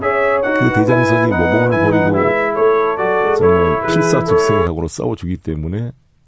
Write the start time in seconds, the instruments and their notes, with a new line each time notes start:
0.00 tuba C#4, trombone G#4, horn C#5, trumpet E5
0.42 tuba D#4, trombone F#4, trumpet F#5
0.66 horn B4
0.87 trombone E4, tuba E4, trumpet G#5
1.28 tuba B3, trombone D#4, trumpet F#5
1.69 tuba E3, trombone E4, trumpet G#5
1.90 trombone D#4, trumpet F#5
2.12 tuba G#3, trombone E4, trumpet E5
2.52 tuba A3, horn A4, trumpet C#5
2.97 tuba F#3, trombone F#4, trumpet D5
3.22 tuba G#3
3.39 tuba A3, trombone E4, trumpet C#5
3.82 tuba E3, horn G#4, trumpet B4
4.24 tuba A3, horn A4, trumpet C#5
4.45 horn G#4